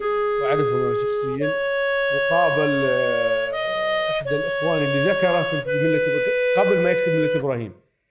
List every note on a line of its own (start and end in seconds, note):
0.00 1.40 G#4
1.40 3.51 C#5
3.52 4.22 D#5
4.24 5.65 C#5
5.65 7.41 B4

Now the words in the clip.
وأعرفهم أنا شخصيا وقابل آه، إحدى الإخوان اللي ذكره في ملة قبل ما يكتب ملة إبراهيم.